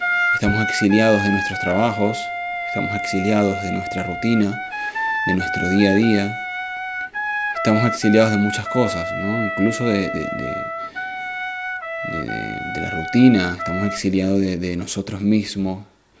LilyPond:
\new Staff \with { instrumentName = "trumpet" } { \time 4/4 \tempo 4 = 137 f''4 fis''4 gis''4. fis''8 | f''1~ | f''2~ f''16 fis''8 gis''8 a''8.~ | a''16 fis''4 gis''8 fis''2~ fis''16~ |
fis''16 gis''4 e''4 fis''4. e''16~ | e''1~ | e''4 fis''2 e''4 | fis''2. e''4 | }